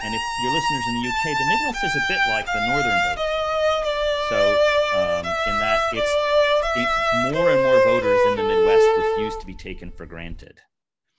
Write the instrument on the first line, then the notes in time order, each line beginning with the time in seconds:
violin
0.00 A#5
1.03 A5
1.73 G5
2.46 F5
3.16 D#5
3.83 D5
5.23 E5
5.95 D5
6.62 E5
7.33 C5
8.02 B4
8.36 A4